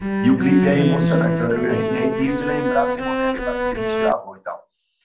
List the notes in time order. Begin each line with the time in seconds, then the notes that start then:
0.00 G3
0.39 F#3
0.75 E3
1.50 A3
2.25 B3
2.98 C4
3.38 B3
3.75 A3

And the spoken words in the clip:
E o clipe é emocionante. Eu, eu me arrepio de lembrar dos momentos que a gente gravou e tal.